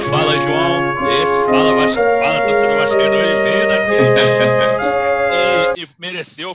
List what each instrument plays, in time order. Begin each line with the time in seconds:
0.00 tuba C#3, trombone C#4, horn F4, trumpet C#5
0.95 tuba C#4, trombone F4
1.02 horn G#4
1.47 tuba C4, trumpet D#5
1.94 tuba A#3, trombone A#4, horn C#5, trumpet F5
2.43 tuba G#3
2.90 tuba G3, trumpet D#5
3.85 tuba G#3, trombone G#4, horn C5
4.78 tuba C#4, horn C#5, trumpet F5
5.29 horn C5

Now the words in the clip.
Fala, João. Esse fala, Vasco, fala torcedor vascaíno hoje veio daqui. e, e mereceu.